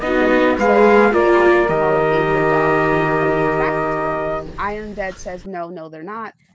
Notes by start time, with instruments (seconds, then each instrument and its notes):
0.00 cello B3, viola D#4, saxophone F#4, trumpet D#5
0.56 cello G#3, viola G#4, saxophone B4, trumpet F5
1.11 cello A#3, viola F4, saxophone A#4, trumpet D5
1.68 cello D#3, viola G4, trumpet D#5